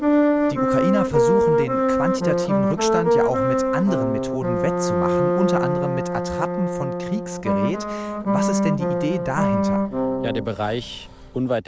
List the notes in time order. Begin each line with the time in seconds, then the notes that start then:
0.00 D4
0.54 C4
1.11 A#3
1.66 C4
2.19 F3
2.47 G3
2.76 A3
3.03 A#3
3.31 C4
3.84 C3
4.41 F3
7.43 G3
7.71 G#3
8.24 G3
8.77 F3
9.35 G3
9.89 C3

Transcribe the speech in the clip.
Die Ukrainer versuchen den quantitativen Rückstand ja auch mit anderen Methoden wettzumachen, unter anderem mit Attrappen von Kriegsgerät. Was ist denn die Idee dahinter? Ja, der Bereich unweit